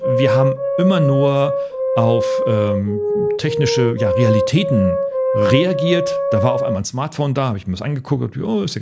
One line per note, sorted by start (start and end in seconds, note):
0.00 0.55 C5
0.55 1.69 C#5
1.70 2.83 C5
2.83 3.40 G#4
3.42 3.95 A#4
3.95 4.52 C5
4.54 5.10 C#5
5.10 5.66 C5
5.66 6.80 C#5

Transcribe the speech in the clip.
Wir haben immer nur auf ähm, technische ja, Realitäten reagiert. Da war auf einmal ein Smartphone da, habe ich mir das angeguckt, oh, ist ja